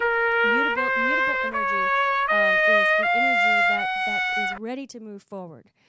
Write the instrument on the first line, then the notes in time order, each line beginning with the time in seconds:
trumpet
0.00 A#4
0.76 C5
1.52 C#5
2.28 D#5
3.02 F5
3.78 F#5